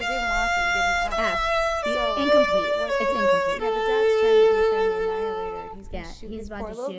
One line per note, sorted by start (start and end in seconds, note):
0.00 1.07 F5
1.11 1.82 E5
1.82 2.88 D5
2.88 3.58 C#5
3.58 5.73 A4